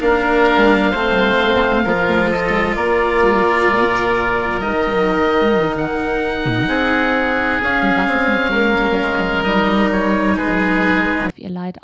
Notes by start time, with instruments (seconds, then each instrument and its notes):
0.00 bassoon A#3, cello D4, oboe A#4 F5
0.91 bassoon A3, cello C4, oboe C5
1.83 bassoon F3, cello F4, oboe A#4
2.31 oboe A4 D#5
2.76 bassoon A#3, oboe A#4 D5
3.70 bassoon A#2
4.60 bassoon D#3, cello D#4, oboe D#5
5.77 oboe F#5
6.67 bassoon C4, oboe G#4
7.62 bassoon C#4, cello C#4, oboe F5
8.07 bassoon C4
8.50 bassoon A#3, oboe A#4
9.01 bassoon G#3
9.43 bassoon G3, cello D#4, oboe D#5
9.92 oboe C#5
10.36 bassoon G#3, oboe G#4 B4